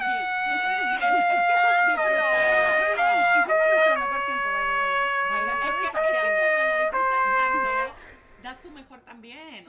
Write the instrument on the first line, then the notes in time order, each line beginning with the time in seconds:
trumpet
0.00 F#5
1.01 F5
1.96 D#5
2.96 F5
3.48 D#5
3.95 C#5
5.93 D#5
6.93 C5